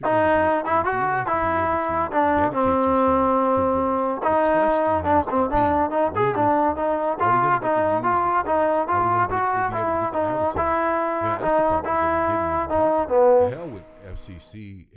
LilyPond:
\new Staff \with { instrumentName = "trombone" } { \time 4/4 \tempo 4 = 142 dis'4. e'8 fis'4 e'4~ | e'4 d'4 c'2~ | c'2 dis'2 | d'8 c'8 d'4 dis'8 gis'8 d'4 |
dis'4 f'4 dis'4 f'4 | dis'4 f'4 fis'4 e'4 | dis'4 e'2 dis'4 | e'2 dis'4 b4 | }